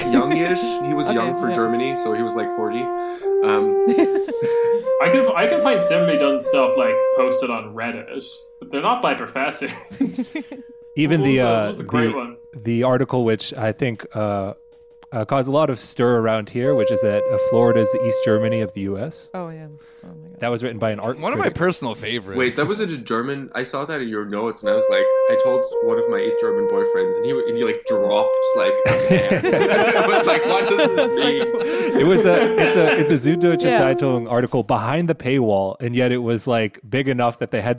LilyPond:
\new Staff \with { instrumentName = "horn" } { \time 4/4 \tempo 4 = 56 f'2. g'4 | ais'8 c''8 d''4 c''4 ais'4~ | ais'1~ | ais'2.~ ais'8 c''8~ |
c''4. ais'2~ ais'8~ | ais'2. c''4 | ais'2 c''4. ais'8~ | ais'2 a'4 f'4 | }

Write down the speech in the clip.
he was youngish. He was okay, young for yeah. Germany, so he was like forty. Um, I can I can find similarly done stuff like posted on Reddit, but they're not by professors. Even the uh, the, the, the, article, which I think uh, uh, caused a lot of stir around here, which is that uh, Florida is the East Germany of the U.S. Oh yeah, oh my god, that was written by an art. One critic. of my personal favorites. Wait, that was in a German. I saw that in your notes, and I was like, I told one of my East German boyfriends, and he and he like dropped like. I was like, what does this mean? it was a it's a it's a Süddeutsche yeah. Zeitung article behind the paywall, and yet it was like big enough that they had